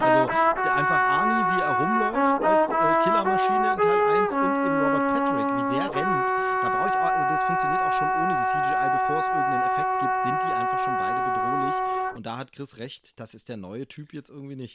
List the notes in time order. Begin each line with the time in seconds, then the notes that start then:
0.00 D#4
0.28 E4
0.56 F#4
2.13 C#4
2.42 D#4
2.70 E4
3.24 F#4
3.78 G#4
4.30 C#4
5.93 F#4